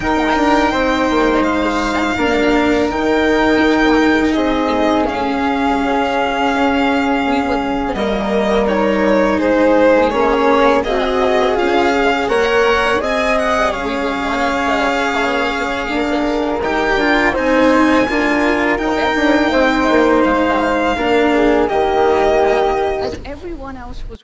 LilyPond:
<<
  \new Staff \with { instrumentName = "violin" } { \time 4/4 \tempo 4 = 83 g''2 f''2 | g''2 dis''4 f''4~ | f''2. dis''4 | cis''4 c''4 cis''4 dis''4 |
f''4 fis''4 gis''8 fis''8 f''4~ | f''2. g''4 | gis''2 g''2 | f''2 dis''2 | }
  \new Staff \with { instrumentName = "flute" } { \time 4/4 ais'4 c''2 ais'4~ | ais'2 gis'2~ | gis'2. ais'4~ | ais'4 gis'2 fis'4 |
f'8 gis'8 cis''4 dis''4 cis''4~ | cis''2 ais'2 | c''4 ais'2 c''4~ | c''4 ais'8 gis'8 g'2 | }
  \new Staff \with { instrumentName = "cello" } { \time 4/4 dis'2. d'4 | dis'2. cis'4~ | cis'2. ais4 | dis'2 cis'4 gis'4~ |
gis'4 ais'4 gis'2~ | gis'2. g'8 f'8 | dis'4 f'4 dis'2~ | dis'4 d'4 ais2 | }
  \new Staff \with { instrumentName = "bassoon" } { \time 4/4 dis'8 d'8 c'8 ais8 gis4 ais4 | dis2 c'4 cis'4~ | cis'2. g4~ | g4 gis4 ais4 c'4 |
cis'4 ais4 c'4 cis'4~ | cis'2 d'4 dis'8 d'8 | c'4 d'4 dis'8 d'8 c'8 ais8 | gis4 ais4 dis2 | }
>>